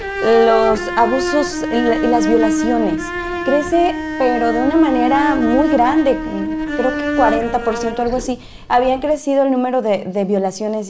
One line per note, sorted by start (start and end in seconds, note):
0.00 0.74 G4
0.76 1.50 F4
1.50 2.98 D#4
2.98 3.71 F4
3.71 6.67 D#4
6.67 7.41 D4
7.42 8.16 A#3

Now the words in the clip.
los abusos y las violaciones. Crece, pero de una manera muy grande, creo que 40%, algo así, habían crecido el número de, violaciones.